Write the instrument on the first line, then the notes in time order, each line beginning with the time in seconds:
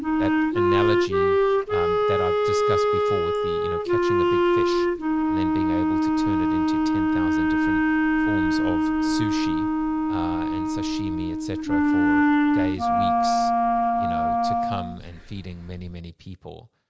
clarinet
0.00 D#4
0.52 F4
1.08 G4
1.67 G#4
3.86 F4
4.97 D#4
11.65 D4
12.76 A#3